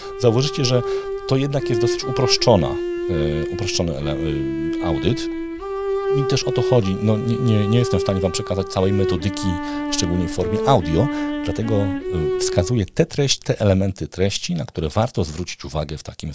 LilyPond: \new Staff \with { instrumentName = "viola" } { \time 4/4 \tempo 4 = 150 g'1 | f'4 g'4 f'2~ | f'2 e'2~ | e'2 g'2 |
fis'4 g'2.~ | g'2 fis'4 d'4~ | d'2 a4 d'4~ | d'4 cis'4 fis'2 | }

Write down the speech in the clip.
Zauważycie, że to jednak jest dosyć uproszczona uproszczony e, audyt. Mi też o to chodzi. No, nie, nie, nie, jestem w stanie Wam przekazać całej metodyki, szczególnie w formie audio, dlatego e, wskazuję te treści, te elementy treści, na które warto zwrócić uwagę w takim